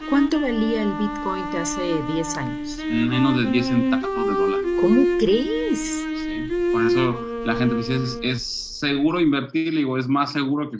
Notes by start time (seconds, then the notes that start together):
0.00 D#4
0.31 D4
2.78 D#4
3.10 D4
3.42 C4
4.01 G4
4.63 F4
5.29 D#4
6.49 F4
7.12 A#3